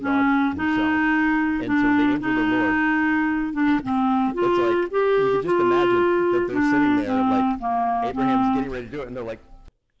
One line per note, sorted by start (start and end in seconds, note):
0.00 0.54 C#4
0.55 1.63 D#4
1.64 2.18 D4
2.19 3.53 D#4
3.53 3.80 D4
3.82 4.33 C4
4.33 4.87 F4
4.90 5.44 G4
5.44 6.51 F4
6.51 7.04 D4
7.04 7.58 C4
7.58 8.12 A#3
8.12 8.66 C4